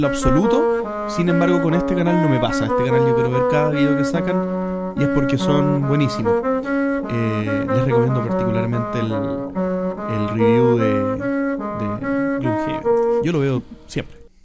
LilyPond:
\new Staff \with { instrumentName = "bassoon" } { \time 4/4 \tempo 4 = 145 cis'8 c'8 ais4 gis4 cis'4 | cis4 dis'4 cis'8 b8 ais4 | b4 cis'4 fis2 | cis'4 fis4 gis4 ais8 c'8 |
cis'4 gis4 cis'8 c'8 ais8 gis8 | fis4 gis4 cis4 fis4 | gis4 ais4 c'4 cis'4 | gis4 cis'4 dis'4 ais4 | }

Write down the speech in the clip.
lo absoluto. Sin embargo, con este canal no me pasa. Este canal yo quiero ver cada video que sacan y es porque son buenísimos. Eh, les recomiendo particularmente el, el review de, de Gloomhaven. Yo lo veo siempre.